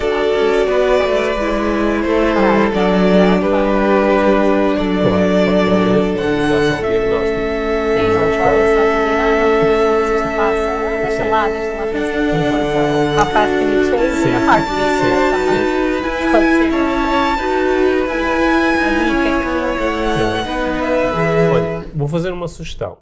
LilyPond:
<<
  \new Staff \with { instrumentName = "violin" } { \time 4/4 \tempo 4 = 88 d''2. c''4 | d''4 b'2 d''4~ | d''4 fis''4 e''2~ | e''1~ |
e''4. fis''2~ fis''8~ | fis''8 a''2. gis''8~ | gis''8 a''2 gis''4.~ | gis''4 fis''4. e''4. | }
  \new Staff \with { instrumentName = "violin" } { \time 4/4 a'4 b'2 a'4~ | a'4 g'2 a'4~ | a'1~ | a'1~ |
a'1~ | a'4. d''8 c''8 b'4.~ | b'8 cis''4 b'2~ b'8 | cis''2 b'2 | }
  \new Staff \with { instrumentName = "viola" } { \time 4/4 fis'2 e'2 | d'1~ | d'2 cis'2~ | cis'1~ |
cis'4. d'2 fis'8~ | fis'8 e'4 fis'2 e'8~ | e'4. fis'4 e'4.~ | e'2 dis'4 gis'4 | }
  \new Staff \with { instrumentName = "cello" } { \time 4/4 d'8 cis'8 b8 a8 gis4 a8 g8 | fis4 g2 fis4~ | fis4 d4 a2~ | a1~ |
a4. d'4 d4 d'8~ | d'8 cis'4 d'4 dis'4 e'8~ | e'8 cis'4 dis'4 e'4 dis'8 | cis'8 b8 a4 b4 e4 | }
>>